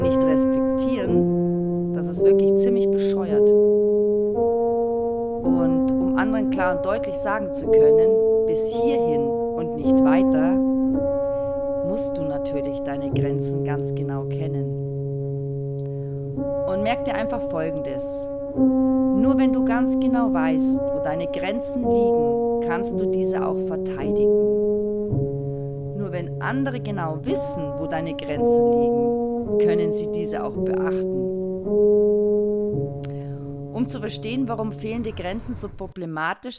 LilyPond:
\new Staff \with { instrumentName = "tuba" } { \time 4/4 \tempo 4 = 55 c'4 f4 g4 gis4 | ais4 c'4 cis'4 a4 | ais4 c'4 cis'2 | cis2. cis'4~ |
cis'4 c'2 cis'4 | ais4 fis4 gis4 cis4~ | cis4 cis'4 ais4 gis4 | fis4 gis4 cis2 | }